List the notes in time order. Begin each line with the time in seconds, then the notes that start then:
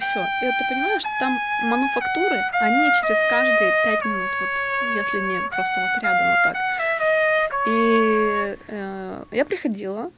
0.00 G5
1.03 G#5
2.01 F#5
2.52 F5
3.02 D#5
4.01 C#5
5.51 F#5
6.02 F5
6.53 F#5
6.79 E5
6.99 D#5
7.51 C#5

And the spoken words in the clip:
все. И вот ты понимаешь, что там мануфактуры, они через каждые пять минут, вот если не просто вот рядом вот так. И э, я приходила,